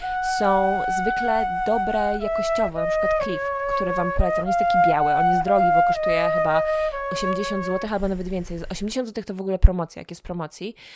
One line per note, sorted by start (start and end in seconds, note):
0.00 2.20 F#5
2.20 2.70 E5
2.74 3.19 D#5
3.19 4.18 C#5
4.18 4.43 D#5
4.45 4.93 F5
4.93 5.43 F#5
5.45 5.94 F5
5.94 6.91 D#5
6.91 7.90 C#5